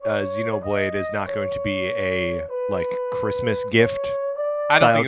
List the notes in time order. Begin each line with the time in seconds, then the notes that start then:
0.00 C#5
0.62 D#5
1.25 C#5
2.49 B4
3.74 C#5
4.36 D5